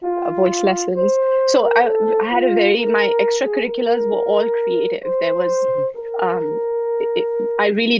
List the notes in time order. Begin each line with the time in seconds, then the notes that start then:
0.02 F4
0.94 C5
1.61 A#4
1.83 A4
2.31 F4
2.75 A#4
3.42 G#4
3.65 A#4
5.02 C5
5.95 A#4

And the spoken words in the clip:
uh, voice lessons. So I I had a very my extracurriculars were all creative. There was hmm um it, it, I really